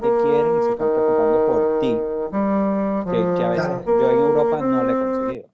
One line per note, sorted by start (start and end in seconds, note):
0.00 0.76 A#3
0.78 2.30 D#3
2.31 3.04 G3
3.04 3.80 F3
3.85 4.58 A#3
4.58 5.34 C4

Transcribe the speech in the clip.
te quieren y se están preocupando por ti, que, que a veces yo en Europa no le he conseguido.